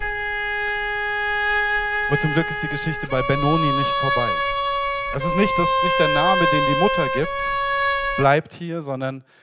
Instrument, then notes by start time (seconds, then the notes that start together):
oboe
0.00 G#4
3.08 C#5
5.19 C5
7.22 C#5